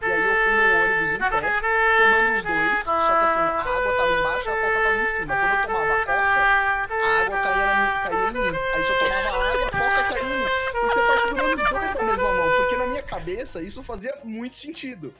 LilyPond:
\new Staff \with { instrumentName = "oboe" } { \time 4/4 \tempo 4 = 148 a'2. fis'16 a'16 gis'8 | a'2 gis'4 e'4~ | e'4 b'2 a'4~ | a'4 g'4 a'4 g'4~ |
g'4 a'4 g'2 | a'8 b'8 c''2 b'4 | g'4 c''4. ais'4. | c''8 d''8 g'8 a'8 b'2 | }